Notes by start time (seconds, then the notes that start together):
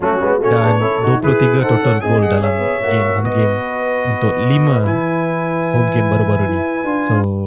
0.00 F#3 A3 C#4 F#4
0.22 G#3 B3
0.37 A3 C#4 F#4 C#5
0.59 B3 D4 G#4
0.79 C#4 E4 A4
1.02 D#4 F#4
1.20 E4 G#4 B4
1.59 D#4 A4 C5 F#5
1.81 C#4 C#5
2.00 C4 G#4 D#5 G#5
2.21 G#3 F#5
2.39 C#4 C#5 E5
2.58 B3
2.83 A#3 F#4
3.21 B3 B4 D#5
4.82 E3 E4 G#5
6.45 E4
6.84 D4 F4